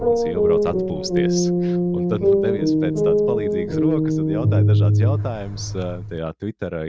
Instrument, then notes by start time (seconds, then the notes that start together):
tuba
0.00 A#3
0.33 G#3
0.72 F#3
1.09 F3
2.21 G3
2.57 D#3
2.94 G#3
3.69 D#3
4.43 G#2